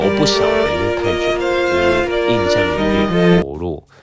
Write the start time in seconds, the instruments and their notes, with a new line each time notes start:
0.00 cello G3, viola G4, violin A#4 D5
0.33 cello A3
0.68 cello A#3, viola F4
1.03 violin D#5
1.39 violin C5 F5
1.72 cello A3
2.03 cello A#3, violin A#4
2.10 violin D5
2.43 cello D4
2.74 cello G3, viola D#4, violin D#5
3.08 cello F3, viola F4, violin A4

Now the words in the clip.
我不晓得，因为太久了，就是印象有一点薄弱。